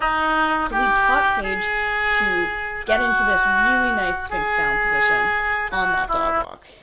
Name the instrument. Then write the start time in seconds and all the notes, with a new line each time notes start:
oboe
0.00 D#4
0.71 G4
1.43 G#4
2.86 F#4
4.29 G#4
5.71 F#4
6.08 E4